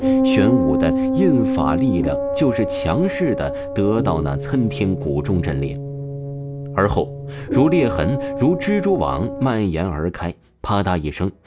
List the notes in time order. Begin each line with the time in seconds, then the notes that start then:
0.00 C4
2.02 C#4
3.98 C#3
7.51 C#4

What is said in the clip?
玄武的印法力量就是强势的得到那参天谷中阵裂，而后如裂痕如蜘蛛网蔓延而开，啪嗒一声，